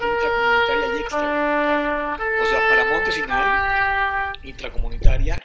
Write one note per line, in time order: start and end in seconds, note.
0.00 1.09 A#4
1.11 2.18 D4
2.18 3.27 A4
3.29 4.38 G4